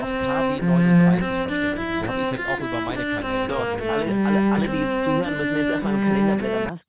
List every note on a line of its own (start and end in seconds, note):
0.00 0.58 C4
0.61 1.18 F3
1.20 1.49 C4
1.49 1.76 D4
1.76 2.05 E4
2.06 2.35 C4
2.37 2.61 F4
2.61 2.90 E4
2.95 3.22 D4
3.22 3.49 C4
3.49 3.78 A#3
3.79 4.06 A3
4.06 4.64 G3
4.67 5.24 C4
5.24 5.81 D4
5.81 6.39 G3
6.40 6.69 A3